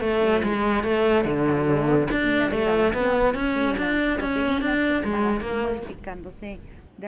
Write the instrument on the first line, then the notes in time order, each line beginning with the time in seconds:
cello
0.00 A3
0.42 G#3
0.83 A3
1.24 D3
2.11 D4
2.51 A3
2.93 B3
3.34 C#4
3.77 D4
4.20 C#4
4.61 D4
5.04 G#3
5.40 A#3